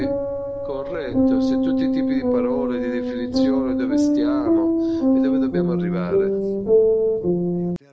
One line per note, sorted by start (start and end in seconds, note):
0.00 1.11 C#4
1.13 2.21 C4
2.21 3.32 B3
3.33 3.88 C4
3.88 4.44 D4
4.45 5.00 E4
5.00 5.52 C4
5.52 6.08 F3
6.09 6.65 G3
6.66 7.21 A3
7.23 7.76 F3